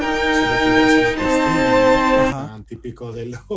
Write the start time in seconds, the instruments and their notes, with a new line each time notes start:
0.00 viola D#4, cello D#4, violin A#4 G5
1.17 cello C4, violin C5 A5